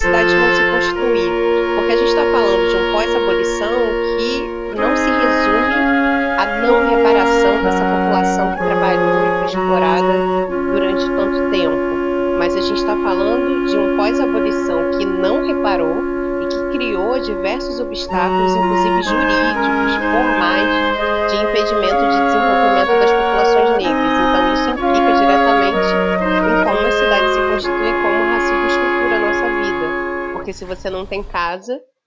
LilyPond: <<
  \new Staff \with { instrumentName = "flute" } { \time 4/4 \tempo 4 = 63 c''4 cis''2.~ | cis''4 dis''4 f''2 | fis''4 gis''4 ais''4 gis''4~ | gis''1~ |
gis''2. ais''4 | gis''2 dis''4 f''4 | fis''4 gis''4 f''4 dis''4~ | dis''4 cis''2. | }
  \new Staff \with { instrumentName = "oboe" } { \time 4/4 a'4 ais'2.~ | ais'4 gis'2 ais'4~ | ais'4 cis''2.~ | cis''1~ |
cis''1 | c''8 ais'8 c''2 cis''4~ | cis''4 dis''4 cis''4. c''16 ais'16 | c''4 gis'2. | }
  \new Staff \with { instrumentName = "clarinet" } { \time 4/4 f'1~ | f'4 dis'4 cis'2~ | cis'4 gis'4 fis'4 f'4~ | f'1~ |
f'2. fis'8 f'8 | dis'8 cis'8 dis'4 gis'2 | ais'4 dis'4 f'8 gis'8 ais'8 dis'8 | gis'8 fis'8 f'2. | }
  \new Staff \with { instrumentName = "bassoon" } { \time 4/4 f4 ais2.~ | ais4 c'4 cis'4 ais4 | fis4 f4 fis4 cis'4~ | cis'1~ |
cis'2. fis4 | gis2. cis'8 c'8 | ais4 c'4 cis'4 fis4 | gis4 cis2. | }
>>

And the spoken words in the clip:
cidades vão se constituir. Porque a gente está falando de um pós-abolição que não se resume à não reparação dessa população que trabalhou e foi explorada durante tanto tempo. Mas a gente está falando de um pós-abolição que não reparou e que criou diversos obstáculos, inclusive jurídicos, formais, de impedimento de desenvolvimento das populações negras. Então, isso implica diretamente em como a cidade se constitui, como o racismo estrutura a nossa vida. Porque se você não tem casa,